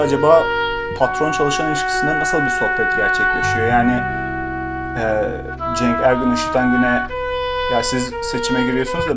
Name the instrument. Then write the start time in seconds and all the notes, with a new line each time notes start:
oboe
0.00 A#4
0.99 F#4
5.57 E4
6.08 D#4
6.57 F#4
7.09 B4
8.11 A#4
8.85 B4